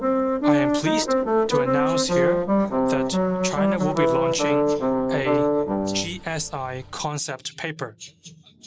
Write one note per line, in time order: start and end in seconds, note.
0.00 0.40 C4
0.40 0.82 D4
0.84 1.05 D#4
1.06 1.25 C4
1.25 1.45 A3
1.49 1.64 B3
1.64 2.06 C4
2.08 2.46 F3
2.46 2.67 G3
2.70 3.11 C3
3.11 3.53 F#3
3.55 3.76 G3
3.78 3.93 F#3
3.93 4.35 E3
4.37 4.78 D3
4.78 5.20 C3
5.24 5.65 D3
5.65 6.07 G2